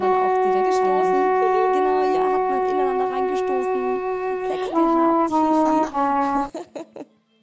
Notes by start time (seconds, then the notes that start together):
0.00 F#4
4.69 E4
5.28 D#4
5.88 C#4